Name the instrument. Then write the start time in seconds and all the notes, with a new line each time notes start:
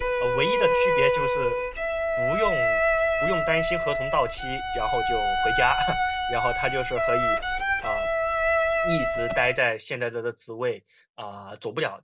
violin
0.00 B4
1.76 E5
4.36 F#5
6.96 E5
7.42 F#5
7.59 G5
7.83 E5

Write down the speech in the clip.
呃，唯一的区别就是不用不用担心合同到期，然后就回家，然后他就是可以啊。一直待在现在这个职位啊，走不了。